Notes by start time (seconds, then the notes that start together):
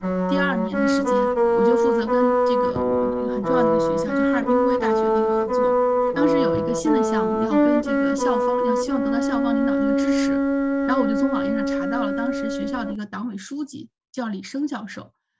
0.02 F#3
0.71 C#4
1.04 B3
1.35 A#3
2.06 B3
2.72 B2
3.42 E3
4.06 C#4
4.45 B3
4.79 A3
5.47 B3
6.13 E3
6.84 A3
7.49 D4
7.83 C#4
8.17 B3
8.85 C#4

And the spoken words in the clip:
第二年的时间，我就负责跟这个我们这个很重要的一个学校，就哈尔滨工业大学的一个合作。当时有一个新的项目，要跟这个校方要希望得到校方领导的一个支持，然后我就从网页上查到了当时学校的一个党委书记叫李生教授，